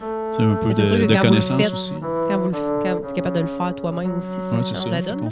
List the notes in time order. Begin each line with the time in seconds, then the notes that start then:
0.00 A3
1.00 F#3
2.00 E3
2.50 D3
3.00 C#3
4.02 F#3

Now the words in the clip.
un peu de, connaissance faites, aussi. Quand, vous le, f- quand tu es capable de le faire toi-même aussi, ça Ouais, c'est change la donne. qu'on là.